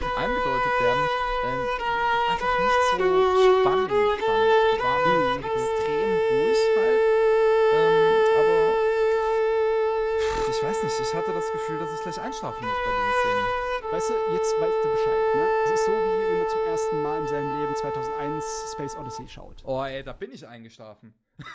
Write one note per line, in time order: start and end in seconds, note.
0.01 1.78 B4
1.78 2.38 A#4
2.39 2.98 B4
2.98 3.88 F#4
3.88 4.18 G#4
4.20 4.78 A4
4.78 5.38 B4
5.42 12.62 A4
12.62 13.81 B4
13.81 19.21 A4